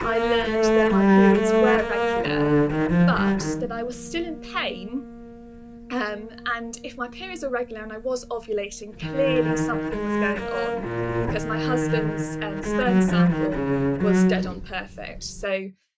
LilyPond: \new Staff \with { instrumentName = "cello" } { \time 4/4 \tempo 4 = 133 ais4 a4 g4 a4 | ais4 d4 dis8 f8 g8 dis8 | ais1~ | ais1~ |
ais1 | dis2 gis4 ais4 | ais,4 dis2. | gis8 fis8 f8 dis8 cis4 fis4 | }